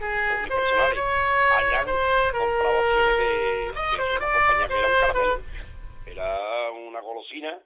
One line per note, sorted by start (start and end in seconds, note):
0.00 0.47 G#4
0.49 0.95 C5
0.95 1.86 C#5
1.86 2.32 C5
2.32 3.72 A#4
3.75 3.98 D#5
3.98 4.19 C5
4.19 4.66 D5
4.69 5.14 C5
5.14 5.37 B4